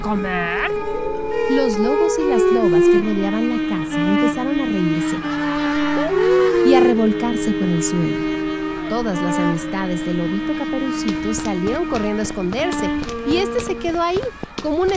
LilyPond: \new Staff \with { instrumentName = "viola" } { \time 4/4 \tempo 4 = 138 gis'2. ais'4 | gis'4 fis'4 f'4 dis'4~ | dis'4 d'4 dis'2 | d'2 fis'4 f'4 |
dis'1~ | dis'4 d'4 dis'2~ | dis'1~ | dis'4 d'4 ais2 | }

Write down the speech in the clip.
comer? Los lobos y las lobas que rodeaban la casa empezaron a reírse y a revolcarse por el suelo. Todas las amistades del lobito caperucito salieron corriendo a esconderse y este se quedó ahí, como una